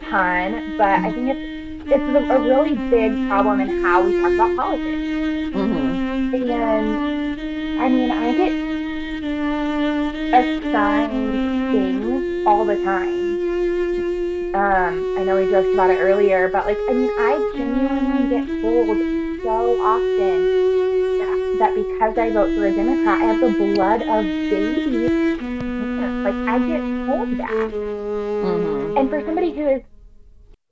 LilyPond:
\new Staff \with { instrumentName = "viola" } { \time 4/4 \tempo 4 = 65 dis'2 d'4 c'4 | f'4 dis'4 c'4 d'4 | dis'2 d'4 dis'8 d'8 | c'4 f'2. |
fis'2 gis'4 cis'4 | e'4 fis'2. | e'2 dis'4 e'8 b8~ | b4.~ b16 a16 gis2 | }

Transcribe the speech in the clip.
ton, but mm-hmm. I think it's it's a, really big problem in how we talk about politics. Mm-hmm. And I mean, I get assigned things all the time. Um, I know we joked about it earlier, but like, I mean, I genuinely get told so often that, that because I vote for a Democrat, I have the blood of babies in my hands. Like, I get told that. Mm-hmm. And for somebody who is